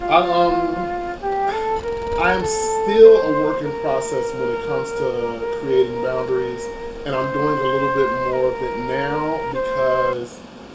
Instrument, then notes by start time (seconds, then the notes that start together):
flute
0.00 F4
1.21 G4
1.50 A4
1.82 A#4
2.40 A4
3.03 C5
3.63 A#4
7.11 C5
8.32 A#4
9.54 C5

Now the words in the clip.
I um. I am still a work in process when it comes to creating boundaries, and I'm doing a little bit more of it now because,